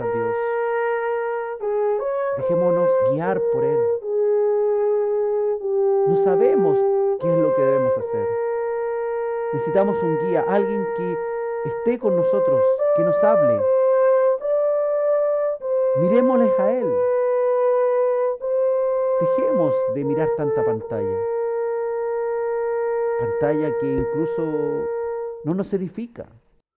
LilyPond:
\new Staff \with { instrumentName = "horn" } { \time 4/4 \tempo 4 = 75 ais'2 gis'8 cis''8 c''4 | ais'4 gis'2 g'4~ | g'4 c''4 ais'2~ | ais'2. c''4 |
d''4 c''4 d''4. c''8~ | c''4 b'2 c''4~ | c''4 ais'8 a'8 ais'2~ | ais'1 | }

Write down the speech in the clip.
a Dios. Dejémonos guiar por Él. No sabemos qué es lo que debemos hacer. Necesitamos un guía, alguien que esté con nosotros, que nos hable. Miremosles a Él. Dejemos de mirar tanta pantalla. Pantalla que incluso no nos edifica,